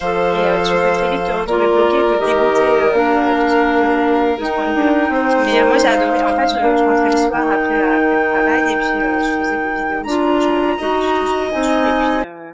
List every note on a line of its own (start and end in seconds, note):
0.00 1.46 F3
0.00 1.49 A4
0.00 1.46 C5
0.00 1.46 F5
1.46 2.19 A#3
1.46 2.19 F4
1.46 5.12 A#4
1.46 2.19 D5
2.19 2.92 D#3
2.19 2.92 G4
2.19 2.92 D#5
2.92 4.39 A#3
2.92 4.38 D4
2.92 4.39 F5
4.38 6.57 D#4
4.38 4.75 D#4
4.38 5.86 G5
4.75 5.09 D4
5.09 5.45 C4
5.09 6.58 C5
5.50 5.84 A#3
5.84 6.57 G#3
5.84 7.30 F5
6.58 7.33 A#3
6.58 7.31 D4
6.58 10.78 A#4
7.30 10.04 D#3
7.30 10.06 D#4
7.30 10.03 G5
10.03 10.78 D4
10.03 10.79 F4
10.03 11.49 A#5
10.78 11.53 D#4
10.78 11.50 F#4
10.78 12.24 D#5
11.50 12.24 C4
11.50 12.23 D#4
11.50 12.24 G#5